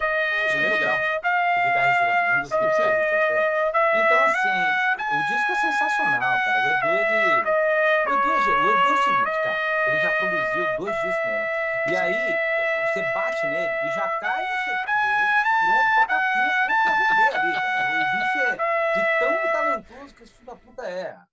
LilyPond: \new Staff \with { instrumentName = "trumpet" } { \time 4/4 \tempo 4 = 97 dis''2 f''2 | dis''2 e''4 fis''4 | gis''2 fis''4 e''4 | dis''4 cis''2 dis''4~ |
dis''4. e''2~ e''8~ | e''2. fis''4 | gis''4 a''4 fis''4 a''4 | fis''2 e''2 | }